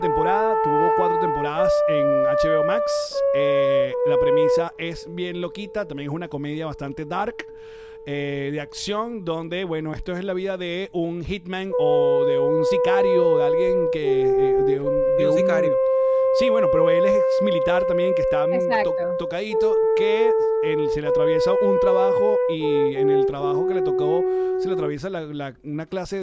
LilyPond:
\new Staff \with { instrumentName = "horn" } { \time 4/4 \tempo 4 = 77 a'2 d''2 | cis''4 b'4 a'2~ | a'1~ | a'2. b'4~ |
b'2 g'4 c''4~ | c''1~ | c''4 a'2 b'4~ | b'4 a'8 g'8 fis'2 | }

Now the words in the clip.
temporada. Tuvo cuatro temporadas en HBO Max. Eh, la premisa es bien loquita. También es una comedia bastante dark. eh, de acción, donde, bueno, esto es la vida de un hitman o de un sicario, de alguien que. eh, de un, de De un sicario. Sí, bueno, pero él es ex militar también, que está to- tocadito, que en- se le atraviesa un trabajo y en el trabajo que le tocó se le atraviesa la- la- una clase